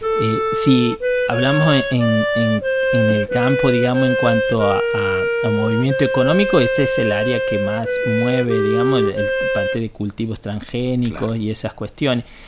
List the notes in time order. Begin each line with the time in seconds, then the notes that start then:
0.01 A4
1.00 B4
1.31 C#5
1.98 D5
2.61 C5
3.28 B4
3.91 C5
4.57 A#4
5.87 C5
7.83 B4
8.47 G4
9.13 C5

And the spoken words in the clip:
si hablamos en, en en el campo, digamos, en cuanto a, movimiento económico, este es el área que más mueve, digamos, el, parte de cultivos transgénicos y esas cuestiones.